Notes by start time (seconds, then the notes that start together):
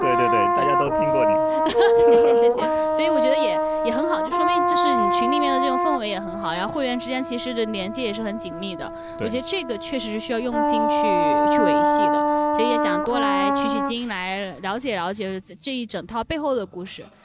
0.00 F4
0.88 D#4
1.71 A#3
2.59 D#4
4.30 F4
6.01 E4
10.51 D4
13.08 C#4